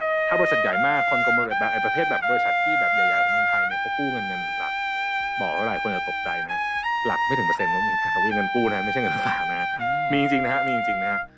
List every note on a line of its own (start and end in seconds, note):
0.00 0.72 D#5
0.72 1.46 F5
1.50 2.22 G5
2.22 3.70 F5
3.70 6.47 G5
6.48 6.83 G#5
6.83 7.57 A#5
7.59 8.30 A5
8.30 9.78 G5
9.79 11.27 F5